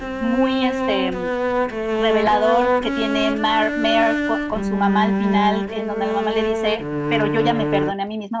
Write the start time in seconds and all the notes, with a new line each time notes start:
0.00 C4
1.12 B3
1.70 A3
2.28 B3
2.83 C#4
3.37 D4
4.55 G3
5.68 A3
6.79 D3